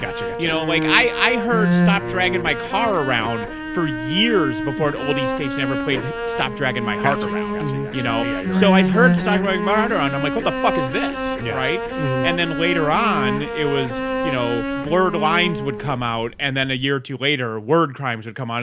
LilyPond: \new Staff \with { instrumentName = "cello" } { \time 4/4 \tempo 4 = 121 ais4 dis4 ais4 f4 | ais,4 ais8 c'8 d'8 ais8 dis'4~ | dis'2 c'4 cis'4 | ais4 gis2. |
cis'4 fis4 f8 fis8 gis4 | cis'4 c'4 cis'8 c'8 ais4 | c'4 cis'4 gis4 ais4 | c'4 cis'4 gis2 | }